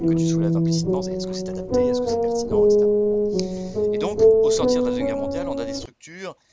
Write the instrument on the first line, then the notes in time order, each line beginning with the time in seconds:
tuba
0.00 E3
0.85 F#3
1.71 B3
2.05 A#3
2.50 G#3
3.32 F#3
3.74 G#3
4.17 A3
4.60 B3
4.99 C#4